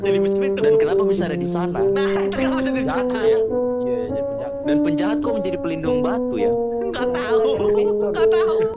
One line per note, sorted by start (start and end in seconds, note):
0.01 0.59 G3
0.59 0.88 A3
0.88 1.17 G3
1.17 1.75 F3
1.76 2.34 G3
2.35 2.93 C4
2.93 3.19 B3
3.19 3.48 A3
3.50 4.08 B3
4.09 4.64 C#4
4.64 5.22 D4
5.24 5.82 C#4
5.84 6.38 B3
6.38 6.96 A#3
6.99 7.27 B3
7.27 7.56 A3
7.57 8.15 G#3
8.16 8.74 A3